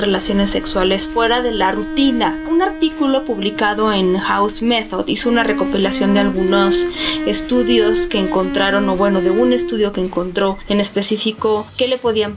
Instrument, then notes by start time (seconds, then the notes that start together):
viola
0.00 D#4
5.22 C#4
5.80 C4
6.35 F4
6.93 D#4
7.53 F4
8.10 D#4
8.40 C#4
8.67 C4
8.97 F4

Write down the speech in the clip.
relaciones sexuales fuera de la rutina. Un artículo publicado en House Method hizo una recopilación de algunos estudios que encontraron, o bueno, de un estudio que encontró en específico qué le podían